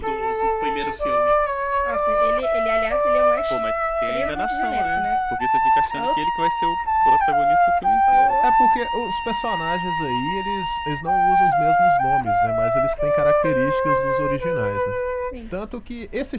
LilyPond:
\new Staff \with { instrumentName = "flute" } { \time 4/4 \tempo 4 = 125 a'2 d''4 cis''4 | d''4 e''4 d''4 e''4~ | e''4 fis''2~ fis''16 a''8.~ | a''16 ais''2 a''8. g''16 f''8.~ |
f''16 g''4 a''4 ais''4.~ ais''16~ | ais''2. g''4 | f''4 g''8 f''8 e''4 d''4 | c''2 b'2 | }